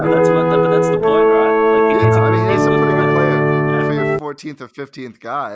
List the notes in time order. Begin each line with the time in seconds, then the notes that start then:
0.00 E3 B3 G#4
0.98 A3 E4 C#5
2.00 A2
2.45 D3 F#4 D5
3.96 G4 E5